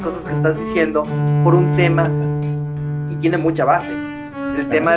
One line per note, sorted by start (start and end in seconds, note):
0.00 0.27 F#3
0.28 0.55 D3
0.55 1.07 A3
1.07 3.78 D3
3.79 4.31 D4
4.31 4.85 C#4